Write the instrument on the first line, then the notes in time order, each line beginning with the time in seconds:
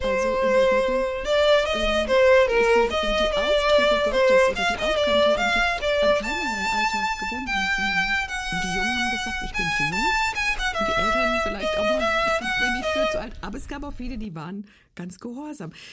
violin
0.00 C5
1.25 D5
1.65 D#5
2.07 C5
2.47 A#4
2.90 D#5
3.32 D5
4.11 C5
4.55 F5
4.78 D#5
4.96 D5
5.37 F5
5.81 D5
6.22 A5
7.46 G5
8.28 F#5
9.54 G#5
9.92 A5
10.35 G#5
10.58 F#5
10.73 E5
11.60 D#5
11.99 E5
12.41 F#5
12.82 D#5